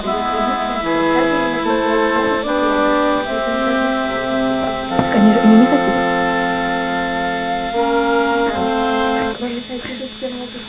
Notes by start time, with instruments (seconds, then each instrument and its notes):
0.00 bassoon G#3, clarinet B3, oboe E4, flute E5
0.81 bassoon E3, clarinet E4, oboe G#4
1.63 bassoon A3, oboe A4, flute C5
2.42 bassoon B3, clarinet D4, oboe G4, flute D5
3.24 clarinet C4, bassoon C4, flute E5
4.07 bassoon C3
4.89 bassoon F3, oboe A4, flute F5
7.72 bassoon A#3, clarinet C#4, oboe A#4
8.52 bassoon A3, clarinet C4, oboe C5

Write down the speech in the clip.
традиция, что менять моду постоянно, они должны сохранять какие-то... Так они же они не хасиды. А, кроме хасидов все могут...